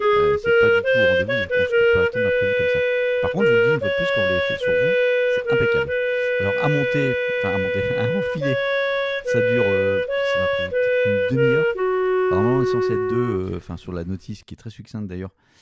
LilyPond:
\new Staff \with { instrumentName = "clarinet" } { \time 4/4 \tempo 4 = 143 gis'4 ais'4 c''4 cis''8 b'8 | ais'4 b'2. | ais'4 cis''2 b'4~ | b'4 ais'4 b'2~ |
b'1 | cis''2 b'2 | cis''4. b'4. ais'4 | fis'1 | }